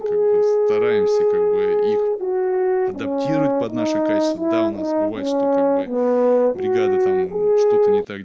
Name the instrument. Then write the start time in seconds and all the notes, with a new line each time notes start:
horn
0.00 G#4
2.19 F#4
2.94 C#4
3.67 D#4
4.36 E4
4.76 D#4
5.15 C#4
5.85 B3
6.55 F#4
7.30 G#4